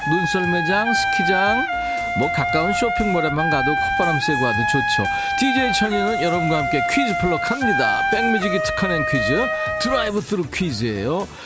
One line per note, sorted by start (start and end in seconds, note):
0.00 0.85 G#5
0.85 1.67 G5
1.67 3.36 F5
3.37 4.20 G5
4.20 5.04 G#5
5.04 5.88 G5
5.90 7.59 F5
7.60 8.41 G5
8.41 10.10 D#5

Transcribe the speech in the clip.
눈썰매장, 스키장, 뭐 가까운 쇼핑몰에만 가도 콧바람 쐬고 와도 좋죠. DJ 천이는 여러분과 함께 퀴즈 갑니다. 백뮤직이 특허낸 퀴즈, 드라이브 스루 퀴즈예요.